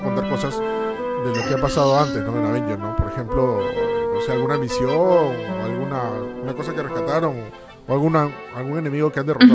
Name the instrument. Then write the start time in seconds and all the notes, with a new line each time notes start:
bassoon
0.00 G3
0.49 A3
0.95 B3
1.41 C4
1.88 C#4
2.32 D4
2.78 E4
3.26 B3
3.74 A#3
4.66 B3
5.00 E3
5.46 F#3
5.92 B2
6.86 E3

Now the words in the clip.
a contar cosas de lo que ha pasado antes, ¿no? En Avenger, ¿no? Por ejemplo, eh, no sé, alguna misión o alguna una cosa que rescataron o, alguna, algún enemigo que han derrotado.